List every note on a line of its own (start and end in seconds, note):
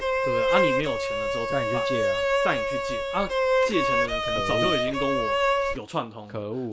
0.00 0.82 C5
0.83 3.29 C#5
3.29 3.70 C5
3.72 4.08 C#5
4.08 4.90 D#5
4.93 5.75 C#5